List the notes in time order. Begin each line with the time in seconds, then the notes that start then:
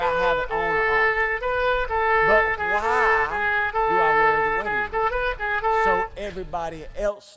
0.00 B4
0.49 A4
1.41 B4
1.89 A4
2.58 G#4
2.82 A4
3.29 G#4
3.73 A4
4.64 G#4
4.92 A4
5.10 B4
5.39 G#4
5.62 A4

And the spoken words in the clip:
I have it on or off. But why do I wear the wedding ring? So everybody else